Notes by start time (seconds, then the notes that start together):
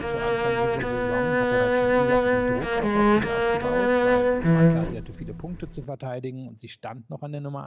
0.00 A#3
0.81 B3
2.62 A#3
2.82 G#3
3.23 A#3
3.60 B3
4.43 E3